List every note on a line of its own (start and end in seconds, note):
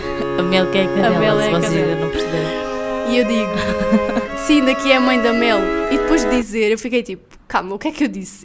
0.00 2.13 C#3
0.00 2.15 F4
0.00 3.22 G#4
0.00 2.14 C#5
2.13 3.21 C4
2.13 5.36 G#4
2.13 4.26 D#5
3.21 4.26 G#3
3.21 4.29 C5
4.26 5.87 C#4
4.26 5.36 C#5
4.26 6.40 E5
5.36 5.87 E4
5.36 6.42 G#4
5.87 6.41 B3
5.87 6.41 D#4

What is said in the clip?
a Mel que é a cadela, a Mel é se vocês ainda não perceberam. E eu digo: Sim, daqui é a mãe da Mel. E depois de dizer, eu fiquei tipo: Calma, o que é que eu disse?